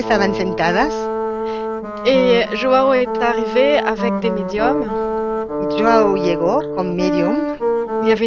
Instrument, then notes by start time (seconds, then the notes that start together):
bassoon
0.00 A2
0.61 A3
1.82 G#3
2.12 F#3
2.44 G#3
3.04 A3
3.97 G3
4.21 F#3
4.56 D3
4.85 A3
5.47 D3
6.96 D4
7.59 A#3
7.86 A3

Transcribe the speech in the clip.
estaban sentadas Et Joao est arrivé avec des médiums. y Joao llegó con medium. Il y avait